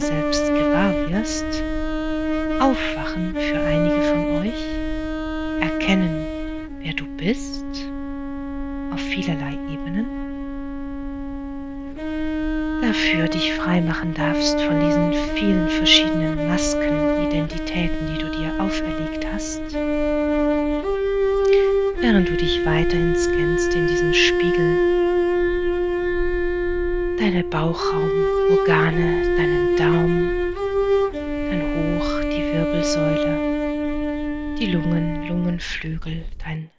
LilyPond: \new Staff \with { instrumentName = "viola" } { \time 4/4 \tempo 4 = 54 d'4 dis'2 d'4 | dis'2 cis'2~ | cis'2~ cis'8. dis'4~ dis'16~ | dis'8. d'4 dis'4 d'4 dis'16~ |
dis'4.~ dis'16 d'4 g'4 f'16~ | f'1~ | f'4 g'4 f'4. g'8 | d'1 | }